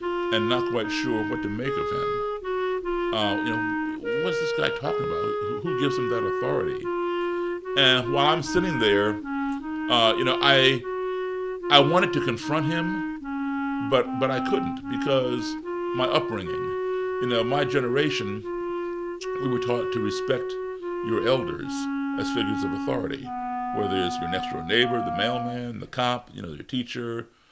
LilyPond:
\new Staff \with { instrumentName = "clarinet" } { \time 4/4 \tempo 4 = 75 f'4 dis'4 gis'4 fis'8 f'8 | dis'4 ais'4 gis'4 fis'4~ | fis'8 f'4 fis'8 f'8 dis'4 cis'8 | dis'8 f'4 fis'4 f'4 dis'8~ |
dis'8 cis'4 c'4 cis'8 dis'8 f'8~ | f'8 fis'2~ fis'8 f'4 | fis'2 f'4 cis'4~ | cis'4 b2 ais4 | }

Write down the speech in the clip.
and not quite sure what to make of him. Uh, you know, what's this guy talking about? Who, gives him that authority? And while I'm sitting there, uh, you know, I I wanted to confront him, but but I couldn't because my upbringing, you know, my generation, we were taught to respect your elders as figures of authority, whether it's your next door neighbor, the mailman, the cop, you know, your teacher,